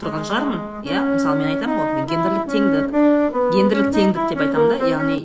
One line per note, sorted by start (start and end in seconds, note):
0.02 0.83 G#3
0.83 1.65 C#4
1.65 2.07 D#4
2.07 2.46 E4
2.46 2.88 C#4
2.92 3.31 D4
3.31 3.71 B3
3.71 3.92 C#4
3.92 4.13 D#4
4.15 4.34 E4
4.34 4.54 C#4
4.54 4.75 A#3
4.79 4.96 C4
4.96 5.17 C#4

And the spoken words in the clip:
тұрған шығармын иә мысалы мен айтамын ғой мен гендерлік теңдік гендерлік теңдік деп айтамын да яғни